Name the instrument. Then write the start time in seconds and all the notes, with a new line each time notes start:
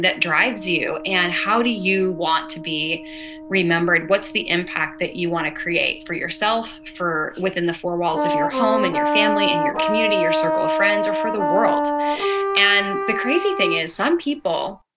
trombone
0.00 D#4
8.14 D4
8.51 C4
8.93 D4
9.76 D#4
11.37 D4
12.20 G4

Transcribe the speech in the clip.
that drives you and how do you want to be remembered what's the impact that you want to create for yourself for within the four walls of your home and your family and your community your circle of friends or for the world and the crazy thing is some people